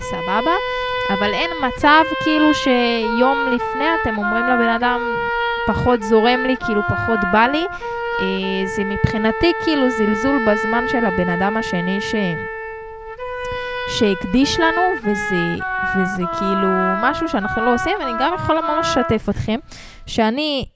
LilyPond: \new Staff \with { instrumentName = "oboe" } { \time 4/4 \tempo 4 = 100 b'2. c''4~ | c''4 ais'4 a'4 f'4 | ais'2 a'4 f'4~ | f'4 ais'4 a'2~ |
a'1~ | a'2 b'2 | a'4 gis'4 fis'4 e'4~ | e'4 fis'4 e'8 dis'8 e'4 | }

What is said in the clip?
סבבה, אבל אין מצב כאילו שיום לפני אתם אומרים לבן אדם, פחות זורם לי, כאילו פחות בא לי. אה, זה מבחינתי כאילו זלזול בזמן של הבן אדם השני ש... שהקדיש לנו, וזה, וזה כאילו משהו שאנחנו לא עושים, ואני גם יכולה ממש לשתף אתכם, שאני